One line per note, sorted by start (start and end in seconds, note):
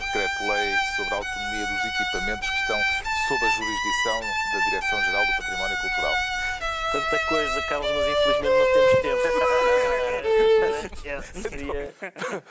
0.00 1.20 G5
1.21 2.41 F#5
2.41 3.01 G5
3.04 3.61 A5
3.61 4.21 B5
4.21 4.81 A5
4.81 5.40 G5
5.40 6.60 F#5
6.60 7.80 E5
7.82 8.42 D5
8.43 9.02 C5
9.02 10.22 B4
10.22 10.82 A4